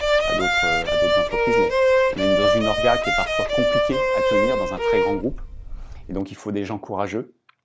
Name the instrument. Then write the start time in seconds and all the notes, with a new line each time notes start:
violin
0.00 D5
0.20 D#5
0.40 F5
0.85 D5
1.31 A#4
1.69 C5
2.17 D5
2.60 D#5
3.04 F5
3.26 D#5
3.49 D5
3.91 C5
4.77 A#4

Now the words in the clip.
à d'autres euh, à d'autres entreprises, mais on est dans une orga qui est parfois compliquée à tenir dans un très grand groupe, et donc il faut des gens courageux,